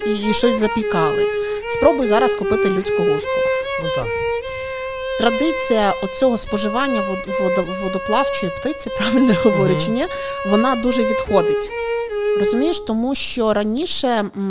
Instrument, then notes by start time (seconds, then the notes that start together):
violin
0.00 G#4
0.22 A#4
0.40 C5
0.62 A#4
0.81 G#4
1.61 A#4
2.02 G#4
2.42 G4
2.84 G#4
3.23 C5
3.63 C#5
3.82 C5
4.02 A#4
4.41 C5
6.46 C#5
7.26 C5
7.65 C#5
8.86 C5
10.05 C#5
10.86 C5
11.27 G#4
11.69 A#4
12.08 G#4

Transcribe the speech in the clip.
і, і щось запікали. Спробуй зараз купити людську гуску. Ну так. Традиція оцього споживання водоплавчої птиці, правильно говорю угу. чи ні, вона дуже відходить. Розумієш, тому що раніше